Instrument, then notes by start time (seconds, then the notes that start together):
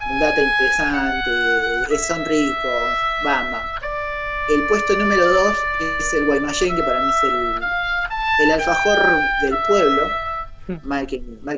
oboe
0.00 G#5
0.93 F#5
1.89 E5
3.81 D5
6.68 E5
7.60 F5
8.10 A5
8.58 G5
9.51 E5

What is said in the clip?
data interesante, es, son ricos, bam, bam. El puesto número 2 es el Guaymallén, que para mí es el, el alfajor del pueblo. Mal que, mal